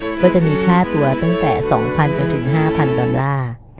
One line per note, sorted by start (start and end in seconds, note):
0.00 0.18 A3
0.00 0.19 A3
0.00 0.40 E4
0.00 0.17 C#5
0.17 0.39 G#3
0.17 0.38 B3
0.17 0.37 B4
0.40 0.78 F#3
0.40 0.81 C#4
0.40 0.81 F#4
0.40 0.80 A4
0.78 1.18 G#3
0.78 1.22 B3
0.78 1.62 E4
0.78 1.21 B4
1.20 1.61 A3
1.20 2.02 A3
1.20 1.61 C#5
1.61 2.02 D3
1.61 2.03 F#4
1.61 2.42 B4
2.02 2.41 E3
2.02 2.41 G#3
2.02 3.21 E4
2.41 3.21 A2
2.41 3.21 C#4
2.41 3.21 A4